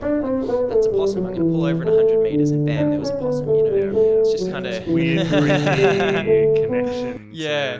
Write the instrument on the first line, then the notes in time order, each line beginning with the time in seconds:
tuba
0.01 D4
0.22 C4
0.48 B3
0.70 A3
0.91 G3
1.15 F#3
1.36 E3
1.83 A3
2.30 D3
2.77 D4
3.02 C#4
3.21 B3
3.46 A3
3.69 G3
3.93 A3
4.38 F#3
4.86 E3
5.28 D3
5.76 G3
6.25 A3
6.69 B3